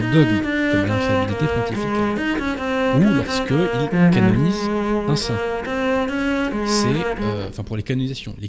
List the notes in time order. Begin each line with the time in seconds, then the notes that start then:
0.00 D#4
0.43 D4
0.87 C4
1.28 A#3
1.74 G#3
2.16 D#4
2.38 C#4
2.58 C4
3.04 C#4
3.26 C4
3.49 A#3
3.92 F3
4.12 F#3
4.34 G#3
5.21 A#3
5.65 C4
6.09 C#4
6.51 G#3
6.95 A#3
7.17 G#3